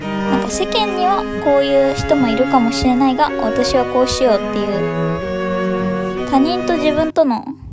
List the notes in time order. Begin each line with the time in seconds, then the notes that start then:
0.00 G3 D#4 A#4 D#5
0.24 A#3
0.46 G#3 C4 G#4
1.44 C#3 C#4 F5
3.25 A#3 F#4 C#5
3.73 B3 D#5
4.25 G#3 G#4
4.71 E3 C#5
5.20 F#3 A#3 F#4
6.15 B2 B3 D#5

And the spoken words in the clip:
なんか世間にはこういう人もいるかもしれないが、私はこうしようっていう、他人と自分との